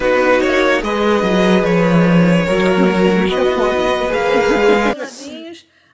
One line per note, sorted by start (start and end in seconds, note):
0.00 0.40 B3
0.00 0.82 D#4
0.00 0.83 F#4
0.00 0.40 B4
0.40 0.82 A#3
0.40 0.81 C#5
0.82 1.22 G#3
0.82 2.46 G#4
0.82 2.45 B4
0.82 1.64 D#5
1.22 1.62 F#3
1.62 2.44 F3
1.62 3.28 C#5
2.45 3.29 F#3
2.45 4.09 F#4
2.45 3.27 A#4
3.29 4.11 B3
3.29 4.93 B4
3.29 4.11 D#5
4.09 4.54 A#3
4.09 4.91 G#4
4.09 4.93 F5
4.54 4.93 G#3